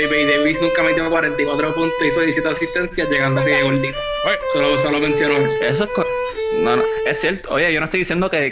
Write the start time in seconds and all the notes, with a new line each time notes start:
0.00 D5
0.53 C5
1.00 B4
2.98 C5
3.92 D5
4.41 C5
4.88 A4
5.85 B4
6.35 A4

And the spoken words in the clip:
Baby Davis nunca metió 44 puntos y hizo 17 asistencias llegando así de gordito. Solo, solo menciono eso. Eso es, co- no, no, es cierto. Oye, yo no estoy diciendo que,